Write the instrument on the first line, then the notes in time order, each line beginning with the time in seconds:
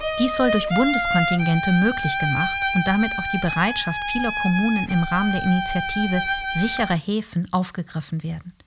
violin
0.00 D#5
0.69 F5
1.39 G5
3.47 G#5
4.88 G5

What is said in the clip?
Dies soll durch Bundeskontingente möglich gemacht und damit auch die Bereitschaft vieler Kommunen im Rahmen der Initiative Sichere Häfen aufgegriffen werden.